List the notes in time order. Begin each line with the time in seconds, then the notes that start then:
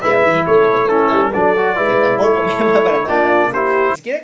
0.00 G#3 E4 B4 E5
0.24 E3
0.46 A3 A4 C#5
0.86 C#4 E4 A4
1.12 G3
1.32 F#3 D4 A4 D5
1.56 F#4
1.76 G#3 E4 B4
2.19 A3 A4 C#5
3.07 A#3 D4 F4 D5
3.51 E4 G4 C5